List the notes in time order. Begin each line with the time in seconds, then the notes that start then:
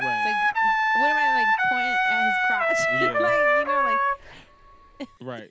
0.00 G#5
0.55 A5
1.58 F#5
2.59 E5
3.13 D5
3.66 C#5